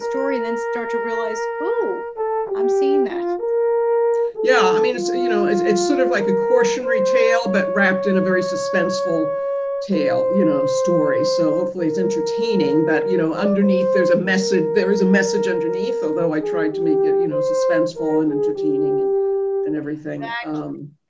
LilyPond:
\new Staff \with { instrumentName = "horn" } { \time 4/4 \tempo 4 = 97 ais'2.~ ais'8 a'8 | g'4 f'8 ais'4. a'4 | f'2 ais'4 c''4 | cis''1 |
c''2. ais'4~ | ais'4. c''16 d''16 c''4 ais'4~ | ais'2~ ais'8 gis'8 g'4 | c''4 ais'8 gis'8 g'2 | }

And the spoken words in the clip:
story and then start to realize oh i'm seeing that. Yeah i mean it's you know it's, it's sort of like a cautionary tale but wrapped in a very suspenseful tale you know story. So hopefully it's entertaining but you know underneath there's a message there is a message underneath although i tried to make it you know suspenseful and entertaining and and everything. Exactly. Um,